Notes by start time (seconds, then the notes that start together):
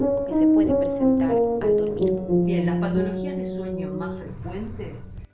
0.00 C#4
0.31 D#4
0.68 C#4
0.99 C4
1.28 A#3
1.61 G#3
1.99 F#3
2.28 F3
2.92 F#3